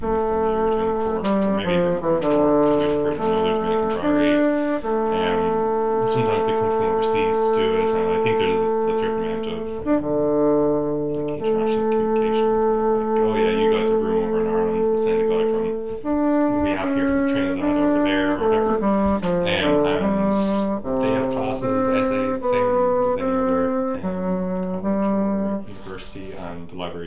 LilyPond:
\new Staff \with { instrumentName = "bassoon" } { \time 4/4 \tempo 4 = 75 a4. g8 f8 e16 d4~ d16 | a4 d'4 a2~ | a1~ | a16 d'16 d4.~ d16 a4.~ a16~ |
a1 | d'4 cis'4 d'4 a8 g8 | f8 d8 g4 c4 c'4 | b4 c'4 fis4 g4 | }